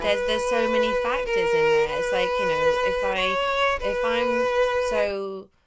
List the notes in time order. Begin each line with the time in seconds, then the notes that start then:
0.00 B4
1.25 A#4
1.87 B4
3.15 C#5
3.79 B4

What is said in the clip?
there's there's so many factors in there. It's like, you know, if I if I'm so